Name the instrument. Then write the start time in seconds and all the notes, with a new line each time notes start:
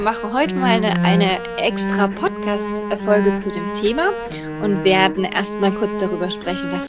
cello
0.00 A#3
0.45 F#3
0.86 F3
1.30 A#3
1.68 G3
2.15 G#3
2.98 G3
3.42 G#3
3.88 A#3
4.30 D#3
5.15 G#3
6.44 C#4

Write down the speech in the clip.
machen heute mal eine, eine extra Podcast-Folge zu dem Thema und werden erstmal kurz darüber sprechen, was